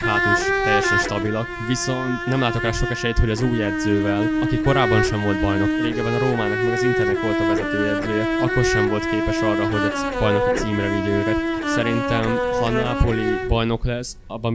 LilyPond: \new Staff \with { instrumentName = "cello" } { \time 4/4 \tempo 4 = 142 f'4 g'4 f'8 e'8 f'4~ | f'1 | dis'2. fis'4 | dis'2 gis'4 fis'4~ |
fis'4 e'4 d'4 e'4 | fis'4 e'2 d'8 cis'8 | b4 e'2~ e'8 d'8 | cis'4 b4 a8 cis'8 fis'4 | }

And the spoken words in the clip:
hátul is teljesen stabilak. Viszont nem látok rá sok esélyt, hogy az új edzővel, aki korábban sem volt bajnok, régebben a Rómának meg az Internek volt a vezetőedzője, akkor sem volt képes arra, hogy a bajnoki címre vigye őket. Szerintem, ha Napoli bajnok lesz, abban